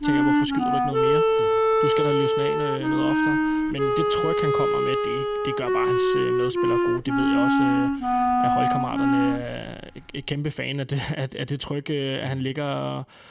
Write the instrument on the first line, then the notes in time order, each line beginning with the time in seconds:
clarinet
0.00 D4
0.47 C#4
0.58 B3
0.92 A4
2.79 D#4
3.75 G#4
5.62 F#4
6.51 F4
7.05 C#4
7.98 B3
8.91 C#4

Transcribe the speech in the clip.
tænker jeg, hvorfor skyder du ikke noget mere? Mm. Du skal da løsne af noget, noget oftere. Men det tryk, han kommer med, det, det gør bare hans øh, medspillere gode. Det ved jeg også, øh, at holdkammeraterne er et kæmpe fan af det, at, at det tryk, øh, at han ligger